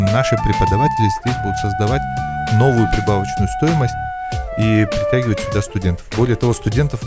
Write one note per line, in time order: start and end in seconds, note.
0.00 0.38 E5
0.38 1.19 A5
1.22 4.46 F#5
4.46 4.86 E5
4.86 5.27 D5
5.29 5.70 C#5